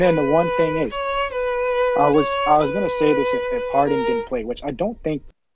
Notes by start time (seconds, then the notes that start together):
0.00 B4
0.91 C#5
1.30 B4
2.13 C#5
2.59 B4
3.85 A#4